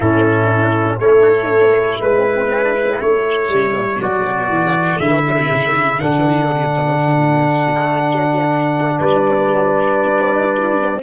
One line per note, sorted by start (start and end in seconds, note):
0.00 0.99 A2
0.00 1.00 C#4
0.00 1.00 E4
0.00 0.99 A4
0.99 1.99 A3
0.99 4.00 E4
0.99 2.01 A4
0.99 1.99 C#5
2.00 3.00 G#3
2.00 3.00 B4
3.00 3.49 A3
3.00 8.99 A4
3.00 4.00 C#5
3.49 3.99 G3
4.00 4.49 F#3
4.00 5.00 F#4
4.00 4.99 D5
4.49 4.99 E3
4.99 5.49 D3
4.99 6.00 E4
4.99 5.99 E5
5.50 6.00 C#3
5.99 8.99 D3
5.99 10.99 D4
5.99 8.99 F#5
8.99 10.99 G3
8.99 10.99 B4
8.99 10.99 D5